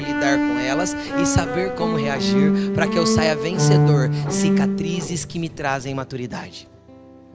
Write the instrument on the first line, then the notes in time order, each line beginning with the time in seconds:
double bass
0.00 D4
1.08 C#4
1.45 B3
1.79 A3
2.15 G3
2.85 A3
3.56 D3
4.29 G3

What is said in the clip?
lidar com elas e saber como reagir para que eu saia vencedor. Cicatrizes que me trazem maturidade.